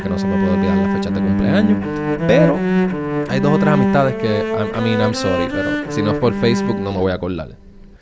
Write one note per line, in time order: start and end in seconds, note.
0.00 1.08 G3
1.08 1.81 G2
1.84 2.19 D3
2.19 2.53 E3
2.53 2.90 F#3
2.91 3.28 D3
3.29 4.00 G3
4.00 4.73 A3
4.77 5.13 B3
5.13 5.50 C4
5.50 5.85 D4
5.85 6.21 D3
6.24 6.97 G3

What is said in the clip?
que no se me puede olvidar las fechas de cumpleaños. Pero hay dos otras amistades que, I, mean, I'm sorry, pero si no es por Facebook no me voy a acordar.